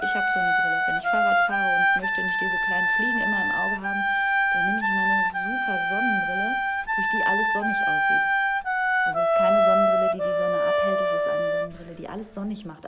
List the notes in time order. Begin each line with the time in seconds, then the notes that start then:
0.00 F#5
1.02 F5
1.49 G5
2.01 A5
3.83 G5
4.80 A5
5.32 G5
6.86 A5
7.60 G5
8.63 F#5
9.13 E5
10.17 D5